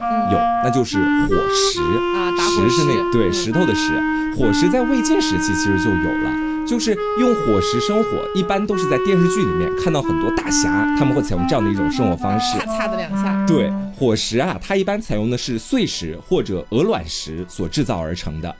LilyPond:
\new Staff \with { instrumentName = "clarinet" } { \time 4/4 \tempo 4 = 138 ais2 d'4 g'4 | f'1 | dis'2 d'4 dis'4~ | dis'1 |
gis'1 | fis'2. e'4 | d'2 c'8 e'8 d'8 c'8 | b4 a4 g2 | }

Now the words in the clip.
嗯，有，那就是火石啊，打火石是那对石头的石，火石在魏晋时期其实就有了，就是用火石生火，一般都是在电视剧里面看到很多大侠他们会采用这样的一种生活方式。啪的两下，对火石啊，它一般采用的是碎石或者鹅卵石所制造而成的。